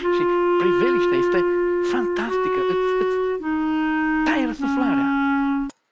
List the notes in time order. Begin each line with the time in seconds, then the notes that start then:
0.00 F4
2.26 F#4
3.39 D#4
4.58 C#4